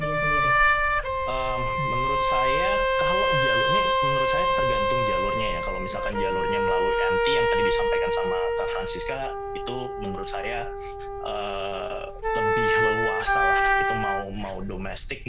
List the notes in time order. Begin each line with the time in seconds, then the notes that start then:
0.00 D5
1.03 C5
6.13 A#4
9.18 G4
12.22 A4
13.25 G4